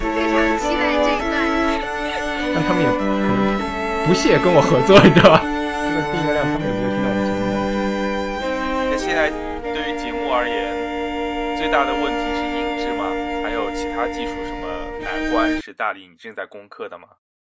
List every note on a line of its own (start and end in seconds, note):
0.00 0.57 A3
0.00 0.61 E4
0.00 0.91 A4
0.00 0.58 C#5
0.58 1.18 B3
0.58 1.21 D4
0.58 1.19 D5
0.91 1.19 G#4
1.19 1.80 C#4
1.19 1.81 E4
1.19 2.39 A4
1.19 1.79 E5
1.80 2.39 D4
1.80 3.57 D4
1.80 2.98 F#5
2.39 2.98 B3
2.39 3.59 B4
2.98 3.58 G3
2.98 5.38 E5
3.57 5.41 A3
3.57 5.37 C#4
3.57 6.59 A4
5.38 5.99 D4
5.38 8.39 D4
5.38 6.58 F#5
5.99 6.59 D3
6.59 8.41 G3
6.59 8.40 B4
6.59 9.59 G5
8.39 9.00 C4
8.39 9.59 D#4
8.39 8.99 C5
8.99 15.00 A#3
8.99 9.29 G4
9.29 9.59 G#4
9.61 14.99 D4
9.61 15.61 A#4
9.61 15.01 F5
14.99 15.59 D#4
14.99 15.61 D#4
14.99 15.61 G5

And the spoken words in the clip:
非常期待这一段。但他们也可能不屑跟我合作，你知道吧？这个订阅量，他们也不会听到我节目嘛？我觉得。那现在对于节目而言，最大的问题是音质吗？还有其他技术什么难关是大力你正在攻克的吗？